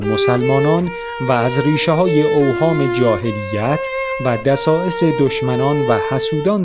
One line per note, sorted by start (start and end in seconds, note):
0.02 0.39 G4
0.39 0.80 A4
0.84 2.03 A#4
2.03 2.40 A4
2.40 3.21 F4
3.23 4.45 C5
4.49 5.25 A#4
5.25 6.47 A4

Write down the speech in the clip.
مسلمانان و از ریشه های اوهام جاهلیت و دسائس دشمنان و حسودان